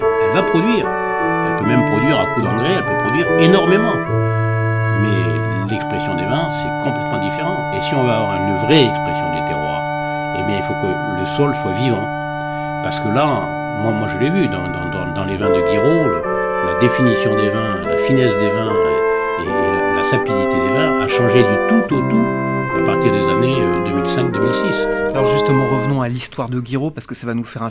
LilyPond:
<<
  \new Staff \with { instrumentName = "trumpet" } { \time 4/4 \tempo 4 = 74 cis''4 d''4 e''4 d''4~ | d''4 cis''2 fis''4~ | fis''1~ | fis''1~ |
fis''2. e''4 | d''2 e''4 c''4 | d''4 e''4 d''4 c''4~ | c''4 gis'4 ais'4 c''4 | }
  \new Staff \with { instrumentName = "horn" } { \time 4/4 a'2.~ a'8 gis'16 fis'16 | gis'4 a'2.~ | a'1~ | a'1~ |
a'2. c''4~ | c''2 b'4 a'4 | g'2~ g'8 f'8 e'4 | g'4 f'4 dis'2 | }
  \new Staff \with { instrumentName = "trombone" } { \time 4/4 e'4 fis'4 e'4 fis'8 d'8 | b8 e'2~ e'8 d'4~ | d'1~ | d'1~ |
d'2. e'4 | a'4 g'4 e'2 | d'4 c'4 b4 g4 | c'4. cis'8 c'8 ais8 gis4 | }
  \new Staff \with { instrumentName = "tuba" } { \time 4/4 a8 gis8 fis8 e8 d8 cis8 b,4 | e4 a,2 d4~ | d1~ | d1~ |
d2. a4 | fis4 g4 gis4 a4 | b4 c'4 g4 c4 | e4 f4 g4 gis4 | }
>>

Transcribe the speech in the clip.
elle va produire. Elle peut même produire à coup d'engrais, elle peut produire énormément. Mais l'expression des vins, c'est complètement différent. Et si on veut avoir une vraie expression des terroirs, eh bien, il faut que le sol soit vivant. Parce que là, moi, moi je l'ai vu dans, les vins de Guiraud, la définition des vins, la finesse des vins et, la, sapidité des vins a changé du tout au tout à partir des années 2005-2006. Euh, Alors justement, revenons à l'histoire de Guiraud, parce que ça va nous faire un